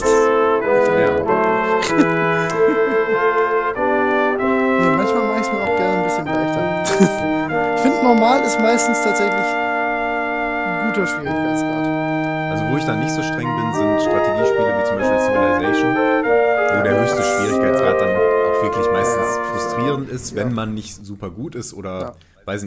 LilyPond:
<<
  \new Staff \with { instrumentName = "trumpet" } { \time 4/4 \tempo 4 = 96 a'4 b'4 c''4 b'4 | c''2 d''4 e''4 | f''2 g''2 | f''1~ |
f''2 g''2~ | g''4. ais''2~ ais''8 | gis''4 g''4 f''4 g''8 f''8 | dis''2 d''2 | }
  \new Staff \with { instrumentName = "horn" } { \time 4/4 e'2~ e'8 a'8 gis'4 | a'2 g'2 | a'4 ais'2.~ | ais'1~ |
ais'1~ | ais'2 dis''4~ dis''16 d''8. | c''4 ais'8 c''8 d''2 | c''2 ais'2 | }
  \new Staff \with { instrumentName = "trombone" } { \time 4/4 c'4 b4 a4 e'4~ | e'4 f'4 d'4 c'4~ | c'4 d'4 dis'2 | d'1~ |
d'2 dis'2~ | dis'4. f'8 g'8 gis'8 ais'4 | dis'8 f'8 g'8 a'8 ais'8 gis'8 g'4~ | g'4 f'2. | }
  \new Staff \with { instrumentName = "tuba" } { \time 4/4 a4 gis4 fis4 e4 | a2 b4 c'4 | a4 ais4 dis8 f8 g8 dis8 | ais1~ |
ais2 dis2~ | dis2 dis'8 f'8 g'8 ais8 | c'8 d'8 dis'4 ais4 b4 | c'8 ais8 a4 ais2 | }
>>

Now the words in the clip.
Das, das haben ja. wir überhaupt nicht. nee, manchmal mache ich es mir auch gerne ein bisschen leichter. ich finde, normal ist meistens tatsächlich ein guter Schwierigkeitsgrad. Also, wo ich dann nicht so streng bin, sind Strategiespiele wie zum Beispiel Civilization, wo ja, der höchste Schwierigkeitsgrad ja. dann auch wirklich meistens frustrierend ist, wenn man nicht super gut ist oder, weiß ich